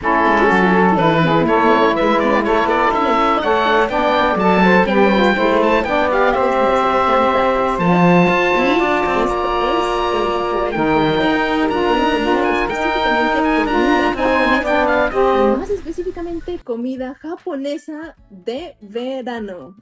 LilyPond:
<<
  \new Staff \with { instrumentName = "oboe" } { \time 4/4 \tempo 4 = 123 a'2 b'4 cis''4 | e''8 d''8 cis''8 d''8 e''4 fis''4 | g''4 a''4 g''4. a''8 | g''8 f''8 e''2. |
a''2. ais''4~ | ais''2 g''2 | ais''4. gis''8 g''4. gis''8 | ais''4 gis''4 g''8 f''8 dis''4 | }
  \new Staff \with { instrumentName = "saxophone" } { \time 4/4 e'4 fis'8 a'4 gis'8 a'4 | b'4 a'2 cis''4 | d''4. c''8 b'4 c''4 | d''4 c''2.~ |
c''2 d''2~ | d''2 ais'2~ | ais'1~ | ais'4 c''4 d''4 c''4 | }
  \new Staff \with { instrumentName = "saxophone" } { \time 4/4 cis'2 e'2~ | e'2. a'4 | d'4 a'4 g'8 f'8 e'4 | d'8 g'2.~ g'8 |
f'1~ | f'2 dis'2 | f'8 dis'8 f'4 dis'2 | f'4 dis'4 d'4 g'4 | }
  \new Staff \with { instrumentName = "cello" } { \time 4/4 a8 gis8 fis4 e4 a4 | gis4 a8 b8 cis'4 a4 | b4 fis4 g4 a4 | b4 c'2. |
f4 f'8 e'8 d'8 c'8 ais4~ | ais2 dis4 dis'4 | d'2 dis'2 | d'4 c'4 b4 c'4 | }
>>